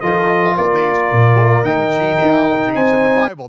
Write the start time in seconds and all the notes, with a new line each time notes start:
0.00 F3 F4 A4 D#5
0.56 A#3 A#4 D5
1.11 A#2
1.62 D#3 D#4 G5
2.21 D#4
2.74 C4 C5 G#5